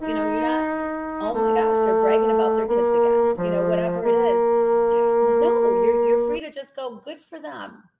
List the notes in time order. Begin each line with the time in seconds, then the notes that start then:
0.00 D#4
1.33 A3
2.67 A#3
3.36 F3
4.02 A#3